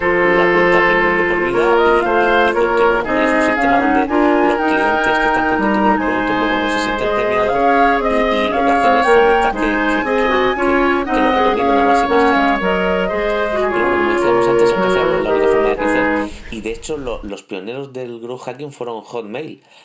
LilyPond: <<
  \new Staff \with { instrumentName = "flute" } { \time 4/4 \tempo 4 = 118 c''2. cis''8 dis''8 | f''4 cis''4 dis''4 f''8 fis''8 | gis''4 g''2 ais''8. gis''16~ | gis''4.~ gis''16 dis''4 f''4 dis''16~ |
dis''8. f''4 g''4 gis''4~ gis''16~ | gis''4.~ gis''16 fis''4 f''4 fis''16~ | fis''16 f''8 dis''2~ dis''16 cis''4~ | cis''2 dis''4 b'4 | }
  \new Staff \with { instrumentName = "oboe" } { \time 4/4 a'2. ais'4 | c''4 ais'4 gis'2 | ais'2.~ ais'8. c''16~ | c''2~ c''8. cis''4 dis''16~ |
dis''8. cis''2 c''4 dis''16~ | dis''8. cis''4 dis''4 cis''4~ cis''16~ | cis''4.~ cis''16 c''4 gis'4~ gis'16 | ais'2. gis'4 | }
  \new Staff \with { instrumentName = "clarinet" } { \time 4/4 f'1~ | f'2 dis'4 cis'8 dis'8 | f'4 dis'2.~ | dis'4.~ dis'16 gis'2~ gis'16~ |
gis'4.~ gis'16 ais'4 dis'4 gis'16~ | gis'16 fis'8 f'4 dis'8 gis'4. cis'16~ | cis'8. ais'4 gis'8. fis'8 f'4~ | f'4 fis'4 g'4 dis'4 | }
  \new Staff \with { instrumentName = "bassoon" } { \time 4/4 f2. ais4 | a4 ais4 c'4 cis'4 | d'4 dis'2 g8. gis16~ | gis2~ gis8. cis'4 c'16~ |
c'8. cis'8 c'8 ais4 gis4 c'16~ | c'8. cis'4 c'4 cis'4 ais16~ | ais16 gis8 fis4 gis4~ gis16 cis4 | ais4 fis8 e8 dis4 gis4 | }
>>